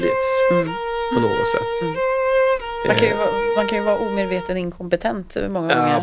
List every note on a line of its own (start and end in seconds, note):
0.00 0.65 C5
0.66 1.94 A#4
1.94 2.59 C5
2.59 4.53 A#4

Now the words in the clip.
livs Mm. på något sätt. Mm. Man kan, ju Eh, vara, man kan ju vara omedveten inkompetent många gånger.